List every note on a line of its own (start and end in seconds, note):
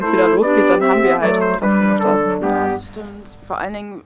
0.00 0.39 A3
0.00 0.42 E4
0.00 0.42 A4
0.00 0.41 C5
0.39 0.79 B3
0.39 0.80 D4
0.39 1.18 G4
0.39 0.80 D5
0.79 1.19 C4
0.79 1.00 C4
0.79 1.20 E5
1.00 1.19 B3
1.18 1.60 F#3
1.18 1.59 A3
1.18 1.58 A4
1.18 1.40 D5
1.40 1.60 C5
1.60 2.00 G3
1.60 2.21 G3
1.60 2.81 D4
1.60 1.99 B4
1.99 2.40 D3
1.99 2.39 A4
2.22 2.40 F#3
2.40 2.80 G2
2.40 2.80 B3
2.40 2.82 G4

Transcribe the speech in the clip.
es wieder losgeht, dann haben wir halt trotzdem noch das. Ja, das stimmt. Vor allen Dingen,